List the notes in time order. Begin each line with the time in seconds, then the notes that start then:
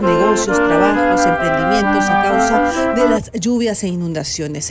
0.00 A3 C4 F4 C5
0.46 A#3 D4 F4 D5
0.68 G4
0.92 B3 G#4 F5
1.16 G4
1.37 C4 E5
1.59 F5
1.80 G3 D4 G5
2.04 B3
2.27 A3 C4 F5
2.50 B3 D4
2.70 C4 E4 E5
2.96 B3 D4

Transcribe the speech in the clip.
negocios, trabajos, emprendimientos a causa de las lluvias e inundaciones.